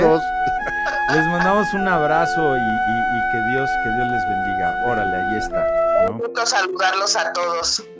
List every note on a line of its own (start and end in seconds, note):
0.00 0.58 F#5
0.58 1.77 G#5
1.77 5.48 F#5
5.50 6.08 E5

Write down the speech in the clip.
todos. Les mandamos un abrazo y, y- y que Dios, que Dios les bendiga. Órale, ahí está. Un gusto saludarlos a todos.